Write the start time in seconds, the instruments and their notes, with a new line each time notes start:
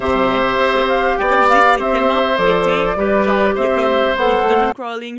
0.00 bassoon C3, clarinet G4, oboe C5, flute E5
0.57 bassoon C4
0.88 flute F5
1.17 bassoon B3, oboe D5, flute G5
1.48 flute F5
1.78 bassoon C4, oboe C5, flute E5
2.37 bassoon F3, clarinet A4, flute D5
2.96 bassoon G3, clarinet G4, oboe B4
3.54 bassoon C4, oboe C5, flute E5
4.15 bassoon B3, clarinet A4, flute F#5
4.42 bassoon A3